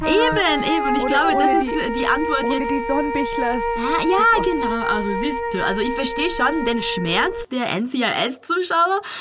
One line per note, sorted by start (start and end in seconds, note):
0.01 0.42 D#4
0.44 1.22 G#4
1.22 1.63 G4
1.66 7.45 A#4